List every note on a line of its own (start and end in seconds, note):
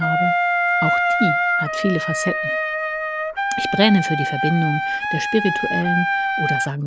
0.00 1.65 F5
1.65 3.31 D#5
3.35 5.00 G5
5.00 5.83 G#5
5.83 6.67 G5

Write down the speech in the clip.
habe, auch die hat viele Facetten. Ich brenne für die Verbindung der spirituellen oder sagen